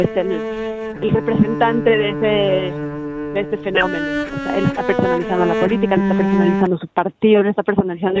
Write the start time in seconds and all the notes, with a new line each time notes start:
0.00 A3
0.95 D3
3.80 D4
4.29 C#4
4.75 B3
5.21 A3
5.70 G3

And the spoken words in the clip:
es el, el representante de ese de este fenómeno. O sea, él está personalizando la política, él está personalizando su partido, él está personalizando